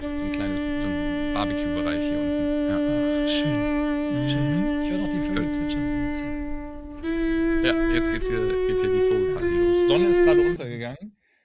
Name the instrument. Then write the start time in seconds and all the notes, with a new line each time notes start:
viola
0.00 D4
7.03 E4
8.21 F#4
9.40 F4